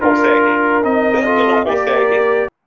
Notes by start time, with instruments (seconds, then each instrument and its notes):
0.00 tuba D4, trombone F4, trumpet A#4, horn A#4
0.82 tuba C4, trombone D#4, trumpet D#5
1.24 trombone F4, horn A4
1.65 tuba A#3, trombone G4, horn A#4, trumpet D5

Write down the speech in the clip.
conseguem. Tanto não conseguem